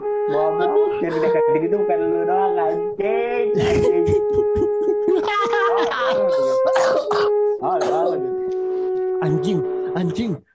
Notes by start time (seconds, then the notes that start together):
0.00 G#4
1.11 A#4
1.61 G#4
2.98 G4
3.26 G#4
5.38 A#4
5.97 C5
7.03 G#4
7.59 F#4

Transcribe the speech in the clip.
goblok. Yang deketin itu bukan lu doang anjing, anjing. Oh, oh. Oh, anjing anjing